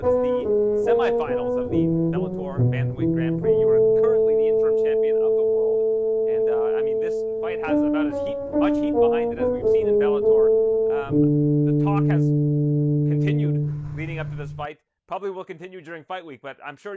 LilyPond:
\new Staff \with { instrumentName = "tuba" } { \time 4/4 \tempo 4 = 141 b4 gis4 ais4 b4 | e4 fis4 b,4 e4 | a1~ | a1~ |
a2 d'4 cis'4 | d'4 ais4 b8 a8 gis4 | a2 d2~ | d1 | }